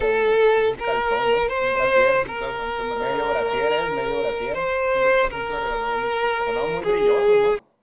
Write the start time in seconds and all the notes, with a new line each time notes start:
0.00 A4
0.79 A#4
1.48 C5
2.28 A#4
4.54 C5
5.30 A#4
6.83 G#4